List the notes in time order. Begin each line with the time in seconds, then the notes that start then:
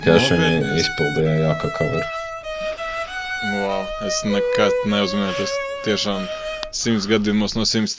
0.00 G#5
0.60 F#5
1.25 E5
2.43 D#5
2.77 E5
3.07 F#5
3.68 D#5
4.28 B4
4.88 C#5
6.11 D#5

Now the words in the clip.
Cash viņu Nopietni? izpildīja, jā, kā cover. Wow, es nekad neuzminēju. Tiešām simts gadījumos no simts